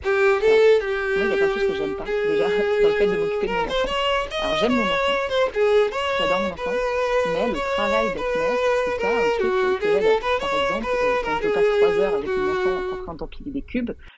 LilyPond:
\new Staff \with { instrumentName = "violin" } { \time 4/4 \tempo 4 = 147 g'4 a'4 g'2~ | g'4 gis'2.~ | gis'8 ais'8 c''8 cis''4 dis''4 cis''8~ | cis''4 c''8 gis'4 cis''4. |
b'2~ b'8 cis''4. | b'2 ais'4 fis'4 | gis'8 a'8 b'8 cis''4 b'4 ais'8 | gis'2 fis'2 | }